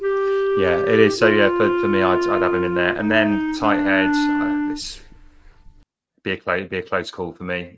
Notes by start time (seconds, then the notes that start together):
0.00 G4
1.18 F4
2.97 D#4
3.59 D4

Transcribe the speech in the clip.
Yeah, it is. So yeah, for, for me, I'd, I'd have him in there, and then tight head. Uh, this be a close be a close call for me.